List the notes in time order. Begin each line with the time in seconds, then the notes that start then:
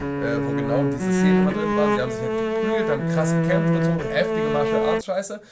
0.00 C#3
0.99 F#3
1.53 G#3
2.00 A3
2.98 E3
4.02 A3